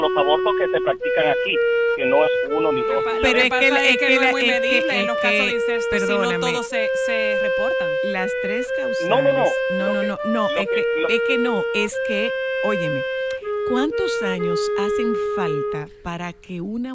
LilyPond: \new Staff \with { instrumentName = "clarinet" } { \time 4/4 \tempo 4 = 121 fis'2 b'4 ais'4 | b'4 a'2 b'4~ | b'4 c''4 d''4 ais'4~ | ais'4. c''2~ c''8~ |
c''8 b'4 c''2~ c''8~ | c''8 d''4 ais'2~ ais'8 | c''2. gis'4 | ais'4 gis'2. | }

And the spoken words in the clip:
los abortos que se practican aquí, que no es uno ni Lo que, dos. Pero que es que pasa la- es es que, que no es muy es que- medible es en los casos que- de incesto, sino perdóname. todos se, se reportan. Las tres causales. No, no, no. No, no, que- no, no, lo es que- que, lo- es que no, es que, óyeme, ¿cuántos años hacen falta para que una